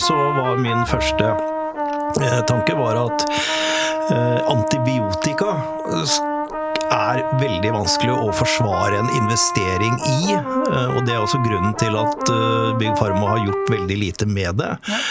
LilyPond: \new Staff \with { instrumentName = "trombone" } { \time 4/4 \tempo 4 = 138 f'4 g'8 f'8 dis'2 | d'4 dis'2 d'4 | dis'1~ | dis'2 d'4 dis'4~ |
dis'2 d'4 dis'4 | f'2. dis'8 d'8 | c'4 g'8 f'4. e'8 d'8 | c'4. d'8 dis'8 f'8 g'4 | }